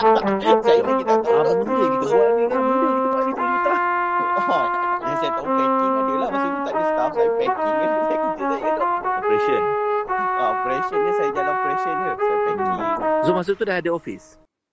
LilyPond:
\new Staff \with { instrumentName = "trombone" } { \time 4/4 \tempo 4 = 143 a8 g8 a8 ais8 c'8 a8 ais4 | c'4 ais4 c'2 | f'1 | e'4 c'2 cis'4 |
dis'4 ais8. fis'16 dis'2 | cis'8 dis'8 f'8 fis'8 gis'2 | fis'2 gis'4 fis'4~ | fis'4 gis'4 fis'8 e'8 dis'4 | }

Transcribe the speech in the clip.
Saya lagi tak tahu Apa dok. benda kita buat ni kan? Benda kita buat ni 3 juta. Ha, yang saya tahu packing ada lah. Masa tu tak ada staff. Saya packing saya kerja saya dok. Operation. Ha, operation ni saya jalan operation je. Saya packing. So masa tu dah ada office?